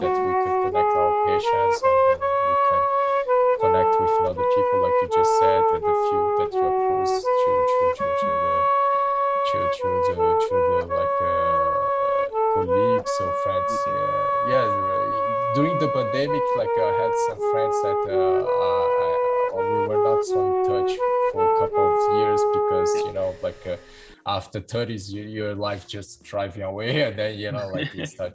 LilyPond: \new Staff \with { instrumentName = "saxophone" } { \time 4/4 \tempo 4 = 83 fis'4 gis'4 ais'8 c''8 cis''4~ | cis''8 b'8 a'4 b'4 a'4 | gis'4 fis'4 b'4 cis''4~ | cis''4. b'8 a'8 b'8 cis''4~ |
cis''4 a'8 b'8 cis''2~ | cis''2~ cis''8 b'8 ais'4 | gis'4 fis'8 b'4. ais'8 gis'8 | fis'4 b'8 a'8 gis'2 | }